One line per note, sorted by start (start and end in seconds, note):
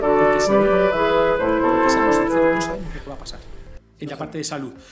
0.00 0.45 D3
0.00 0.46 F#4
0.00 0.47 A4
0.00 0.91 D5
0.46 0.69 G3
0.46 0.92 G4
0.46 1.62 B4
0.70 0.92 F#3
0.91 1.37 E3
0.91 1.39 G#4
0.91 1.36 E5
1.37 1.61 A2
1.37 2.77 E4
1.37 2.27 C5
1.61 1.83 B2
1.61 2.30 A4
1.83 2.04 C3
2.04 2.27 D3
2.27 2.77 E3
2.27 2.76 G#4
2.27 2.72 B4